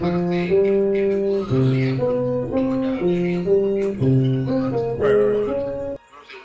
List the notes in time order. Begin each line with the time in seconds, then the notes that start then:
0.00 F3
0.48 G3
1.49 C3
1.98 B3
2.51 C4
3.00 F3
3.45 G3
4.00 C3
4.47 C4
4.72 A#3
4.98 G#3
5.47 C#4